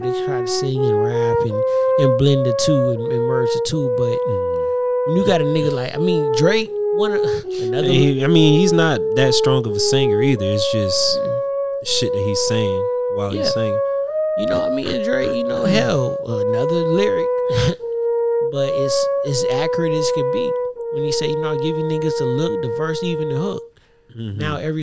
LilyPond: \new Staff \with { instrumentName = "horn" } { \time 4/4 \tempo 4 = 81 fis'4 gis'8 ais'8 c''4 cis''4 | ais'4 b'2. | a'4 gis'4 fis'4 gis'4 | a'4 gis'4 cis''2 |
b'2 cis''4 dis''4 | cis''2 b'2 | ais'4 cis''4 b'2 | ais'1 | }